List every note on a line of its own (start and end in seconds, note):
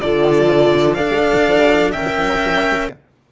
0.00 0.98 D3
0.00 0.96 F4
0.00 0.95 A4
0.00 0.94 D5
0.94 1.94 D4
0.94 1.93 A4
0.94 1.91 D5
0.94 1.91 F5
1.91 2.89 C#4
1.91 2.89 A#4
1.91 2.88 E5
1.91 2.89 G5